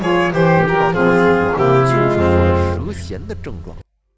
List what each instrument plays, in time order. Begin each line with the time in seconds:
0.00 double bass F3, saxophone F4, oboe G#4, violin C#5
0.31 double bass E3, saxophone G4, oboe G4, violin C5
0.67 violin A#4
0.91 double bass F3, saxophone C4, oboe F4, violin G#4
1.53 double bass C3, saxophone A#3, oboe E4, violin G4
1.87 saxophone G#3, violin F4
2.16 double bass F2, oboe C4